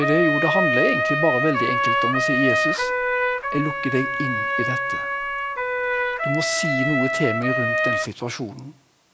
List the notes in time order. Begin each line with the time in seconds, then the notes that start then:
0.00 D#5
1.54 C#5
2.13 D#5
2.77 B4
3.42 C#5
5.56 B4
6.19 E5
7.42 D#5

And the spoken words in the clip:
jeg det? Jo, det handler egentlig bare veldig enkelt om å si Jesus, jeg lukker deg inn i dette. Du må si noe til meg rundt den situasjonen.